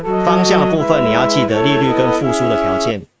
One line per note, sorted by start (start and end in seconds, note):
0.00 0.77 F#3
0.00 0.77 F#4
0.00 0.72 A4
0.09 0.78 D#5
0.77 1.49 G#3
0.77 2.91 E4
0.77 1.50 B4
0.77 1.49 E5
1.49 1.84 A3
1.49 2.22 A4
1.49 1.85 C#5
1.84 2.20 B3
1.84 2.21 D#5
2.20 2.91 C#4
2.20 2.91 G#4
2.20 2.91 E5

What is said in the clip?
方向的部分，你要记得利率跟复苏的条件